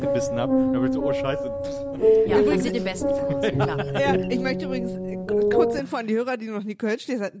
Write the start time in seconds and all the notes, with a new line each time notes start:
0.00 C#4
0.48 C4
0.98 C#4
2.00 A3
2.28 G#3
2.49 F#3
3.00 C#4
3.53 C#3
4.06 F#3
5.27 G#3
5.52 A#3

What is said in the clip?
gebissen hab. Und dann bin ich so, oh Scheiße. Ja, Übrigens- den Besten von uns, klar. ja, ich möchte übrigens äh, kurz Info an die Hörer, die noch nie Kölsch hatten.